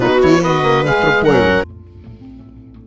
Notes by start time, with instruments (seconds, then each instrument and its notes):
0.00 bassoon B2, saxophone D#4, viola F#4, oboe B4
0.20 saxophone E4, oboe C#5
0.41 bassoon B3, saxophone F#4, viola B4, oboe D#5
0.63 bassoon A#3
0.84 bassoon G#3, saxophone G#4, oboe F5
1.24 bassoon F#3, saxophone C#4, viola A#4, oboe F#5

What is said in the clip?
aquí en nuestro pueblo.